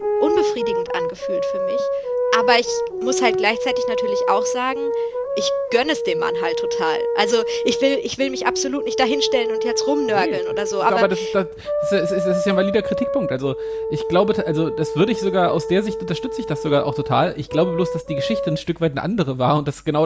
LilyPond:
\new Staff \with { instrumentName = "horn" } { \time 4/4 \tempo 4 = 103 gis'4 ais'8 b'8 cis''4. b'8~ | b'8 ais'8 fis'4 b'2 | ais'8. b'16 cis''8. b'16 ais'2~ | ais'2 fis'4 a'4~ |
a'1 | d''2 cis''4 a'4~ | a'1~ | a'2 b'4 cis''4 | }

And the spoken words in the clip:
unbefriedigend angefühlt für mich. Aber ich muss halt gleichzeitig natürlich auch sagen, ich gönne es dem Mann halt total. Also ich will, ich will mich absolut nicht dahinstellen und jetzt rumnörgeln nee, oder so. Aber, aber das, ist, das, das, ist, das ist ja ein valider Kritikpunkt. Also ich glaube, also das würde ich sogar, aus der Sicht unterstütze ich das sogar auch total. Ich glaube bloß, dass die Geschichte ein Stück weit eine andere war und dass genau